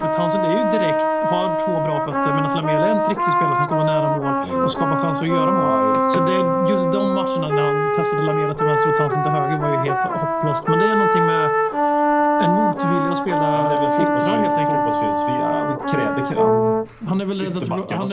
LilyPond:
\new Staff \with { instrumentName = "trombone" } { \time 4/4 \tempo 4 = 114 dis'1 | cis'4 dis'4 f'4 dis'4 | cis'8 c'8 cis'4 c'2~ | c'2~ c'16 gis'4.~ gis'16~ |
gis'16 a'4 fis'4 e'8 fis'8 e'8.~ | e'16 a'2 d'4.~ d'16~ | d'16 cis'4 d'2~ d'8.~ | d'2 cis'4 a4 | }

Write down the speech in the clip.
för Townsend är ju direkt, har två bra fötter medan Lamela är en trixig spelare som ska vara nära mål och skapa chanser att göra mål. Mm. Ja, så det. det, just de matcherna när han testade Lamela till vänster och Townsend till höger var ju helt hopplöst. Men det är någonting med en motvilja att spela yttrar helt enkelt. fotbollsfilosofi. Han kräver... kan Han, är väl rädd att, han